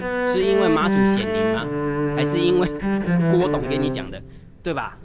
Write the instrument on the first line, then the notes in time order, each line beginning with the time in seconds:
cello
0.00 B3
0.41 A3
0.79 G3
1.21 A3
1.59 D3
2.81 G3
3.06 F3
3.20 E3
3.43 D3
3.62 C3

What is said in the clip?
是因为妈祖显灵吗？还是因为郭董跟你讲的，对吧？